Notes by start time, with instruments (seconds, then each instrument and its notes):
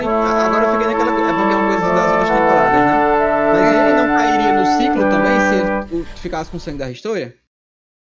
0.00 bassoon A3, clarinet A3, oboe E4, flute C#5
0.91 clarinet E4, oboe A4
1.35 bassoon G3
1.80 bassoon F3, clarinet A3, flute D5
2.25 bassoon E3, flute F#5
2.70 bassoon D3, clarinet D4
3.18 flute E5
4.07 flute F#5
4.95 bassoon G3, oboe G4, flute B4